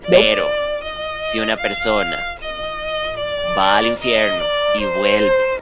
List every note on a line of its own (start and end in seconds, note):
0.04 0.81 D5
0.81 1.57 D#5
1.57 2.37 F5
2.41 3.16 D#5
3.16 3.96 D5
4.01 4.39 D#5
4.39 4.78 D5
4.78 5.58 C5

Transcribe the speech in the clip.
Pero si una persona va al infierno y vuelve,